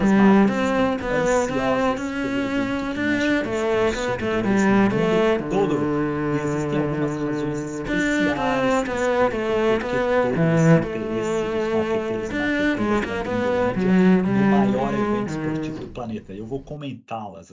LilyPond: \new Staff \with { instrumentName = "cello" } { \time 4/4 \tempo 4 = 122 g4 c'4 b4 c'4 | cis'2 d'4 a4 | b8 a8 g4 a4 d4~ | d1 |
d'4 c'4 b4 a4 | b4 e4 a2~ | a4 d'4 gis8 ais8 b4 | fis4 g4 gis4 dis4 | }